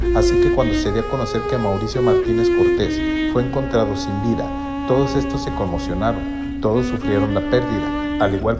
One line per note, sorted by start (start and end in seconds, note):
0.02 0.58 F4
0.58 0.85 D#4
0.85 1.94 G#4
1.94 2.22 F#4
2.24 2.80 F4
2.82 3.36 D#4
3.36 6.73 C#4
6.74 7.01 B3
7.01 7.28 C#4
7.28 8.41 D4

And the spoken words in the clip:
así que cuando se dio a conocer que Mauricio Martínez Cortés fue encontrado sin vida, todos estos se conmocionaron, todos sufrieron la pérdida, al igual